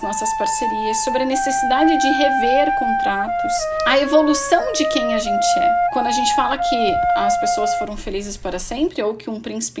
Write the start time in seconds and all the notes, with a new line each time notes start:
0.00 A5
1.29 G5
3.26 F5
3.59 D#5
3.88 C#5
4.57 D#5
5.23 F5
5.88 G#5
6.57 F5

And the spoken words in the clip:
nossas parcerias, sobre a necessidade de rever contratos, a evolução de quem a gente é. Quando a gente fala que as pessoas foram felizes para sempre ou que um príncipe